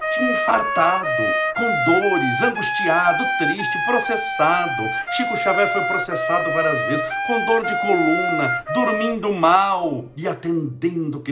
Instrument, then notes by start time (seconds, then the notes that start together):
trumpet
0.00 D#5
0.53 C#5
1.02 D#5
1.55 F5
2.01 G5
2.54 G#5
3.03 G5
3.58 G#5
4.04 G5
5.06 F5
6.10 D#5
7.09 G5
7.62 F5
8.66 D#5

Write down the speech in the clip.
tinha infartado, com dores, angustiado, triste, processado. Chico Xavier foi processado várias vezes, com dor de coluna, dormindo mal e atendendo, que